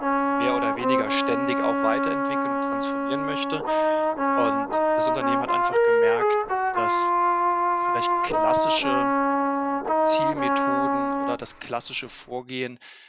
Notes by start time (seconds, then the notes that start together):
0.00 C#4
0.81 C4
1.05 C#4
3.66 D#4
4.16 C#4
4.71 D#4
5.19 C#4
5.47 F4
5.72 A#4
6.19 G#4
6.49 F#4
6.75 F4
8.32 D#4
8.81 C#4
9.88 D#4
10.36 C#4